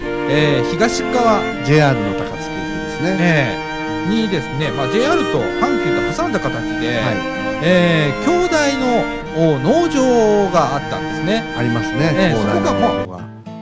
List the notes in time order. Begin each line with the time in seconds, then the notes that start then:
0.00 A#3 D4 F4 A#4
0.76 A3 C4 F5
1.52 A#3 D4 A#4
2.29 D#3 D#4 G5
4.60 D#4 G4 D#5
5.37 D4 F4 F5
6.14 D#4 G5
6.91 C4 C5
7.65 G#3 F5
8.42 A#3 D4 A#4
9.21 D#3 D#4 G5
11.52 D#4
11.92 C5
12.30 B3 D4 D5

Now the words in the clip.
えー東側、JR の高槻駅ですね。えーにですね、まあ、JR と阪急と挟んだ形で、はい。えー兄弟のお農場があったんですね。ありますね。ええ広大なそこがもう農場が。